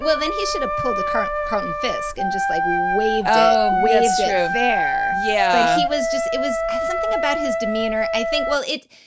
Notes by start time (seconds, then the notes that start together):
0.00 D5
2.17 G5
3.21 F#5
4.28 G5
5.36 F5
5.88 E5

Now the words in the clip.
well, then he should have pulled a Car- Carlton Fisk and just like waved Oh, it, waved it fair. Yeah. but he was just it was something about his demeanor. I think. Well, it